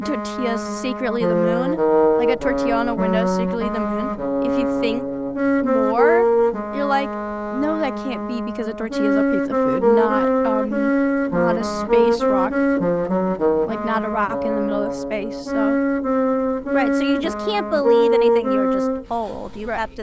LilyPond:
\new Staff \with { instrumentName = "bassoon" } { \time 4/4 \tempo 4 = 101 gis2 f4 dis4 | cis4 fis4 gis4 cis4~ | cis4 cis'8 c'8 ais4 gis4~ | gis2. cis'4 |
c'8 ais8 c'4 cis'4 f8 gis8 | ais8 c'8 cis'8 f8 fis8 dis8 gis4 | cis2 cis'4 c'4 | cis'4 gis4 ais4 c'4 | }